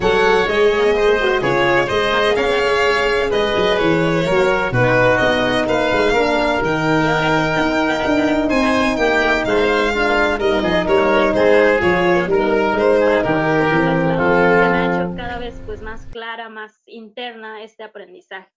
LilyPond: <<
  \new Staff \with { instrumentName = "violin" } { \time 4/4 \tempo 4 = 127 fis''4 dis''2 cis''4 | dis''4 f''2 dis''4 | cis''2 b'4 dis''4 | f''2 g''2~ |
g''2 gis''4 g''4 | f''2 dis''4 cis''4 | c''4 cis''4 ais'4 c''4 | ais'2 a'2 | }
  \new Staff \with { instrumentName = "oboe" } { \time 4/4 cis''2 c''4 gis'4 | c''4 cis''2 b'4~ | b'4 ais'4 fis'2 | b'4 ais'2.~ |
ais'2 c''4 g'4 | c''4 f'4 ais'8 gis'8 ais'4 | gis'2 ais'4. gis'8 | g'2 f'2 | }
  \new Staff \with { instrumentName = "horn" } { \time 4/4 a'4 gis'4. fis'8 f'4 | gis'1~ | gis'4 fis'4 dis'2~ | dis'4 d'4 dis'2~ |
dis'1~ | dis'4 d'4 dis'2~ | dis'4 f'4 dis'2~ | dis'4 c'2. | }
  \new Staff \with { instrumentName = "tuba" } { \time 4/4 fis4 gis2 cis4 | gis4 cis'2 gis8 fis8 | e4 fis4 b,4 b4 | ais8 gis8 ais4 dis2 |
dis'4 d'4 c'4 ais4 | gis2 g8 f8 g4 | gis4 f4 g4 gis4 | dis4 e4 f2 | }
>>